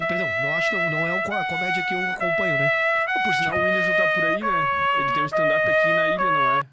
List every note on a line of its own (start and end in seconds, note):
0.00 1.30 E5
1.30 2.18 F#5
2.19 3.07 E5
3.07 3.51 F#5
3.51 4.40 D#5
4.41 5.30 C#5
5.32 6.17 D#5
6.17 6.61 C#5